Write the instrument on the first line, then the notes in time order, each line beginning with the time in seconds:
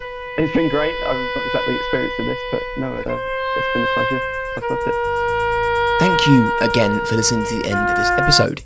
oboe
0.00 B4
3.07 C5
4.61 A#4
7.69 F4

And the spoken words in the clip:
it's been great. I've not exactly experienced this, but no, uh, it's been a pleasure. I've loved it. Thank you again for listening to the end of this episode.